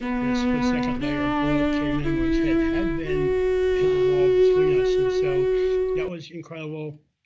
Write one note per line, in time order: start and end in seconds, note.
0.00 1.00 B3
1.00 2.02 D4
2.03 3.04 E4
3.04 6.08 F#4